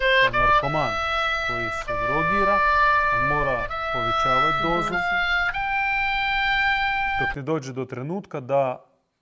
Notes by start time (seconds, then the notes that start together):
0.00 C5
0.32 D5
0.62 E5
1.87 D5
3.69 E5
4.91 F5
5.53 G5